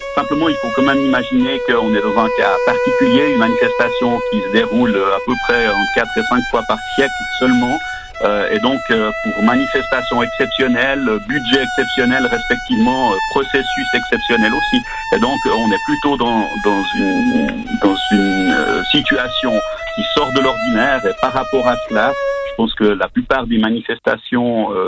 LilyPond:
\new Staff \with { instrumentName = "violin" } { \time 4/4 \tempo 4 = 85 cis''2 b'2~ | b'2.~ b'8 g''8~ | g''8 fis''8 g''16 fis''2~ fis''16 e''8~ | e''1 |
fis''2 a''4 fis''4 | gis''4 a''2 gis''4~ | gis''4 fis''2 dis''4 | e''2 dis''4 cis''4 | }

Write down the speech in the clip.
Simplement, il faut quand même imaginer qu'on est dans un cas particulier, une manifestation qui se déroule à peu près en 4 et 5 fois par siècle seulement. Euh, et donc, euh, pour manifestation exceptionnelle, budget exceptionnel, respectivement, euh, processus exceptionnel aussi. Et donc, on est plutôt dans, dans une, dans une situation qui sort de l'ordinaire. Et par rapport à cela, je pense que la plupart des manifestations